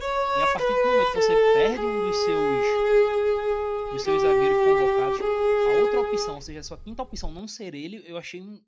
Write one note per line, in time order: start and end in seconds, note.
0.00 0.58 C#5
0.59 1.15 B4
1.15 1.73 A4
1.76 4.04 G#4
4.04 5.20 G4
5.20 6.36 G#4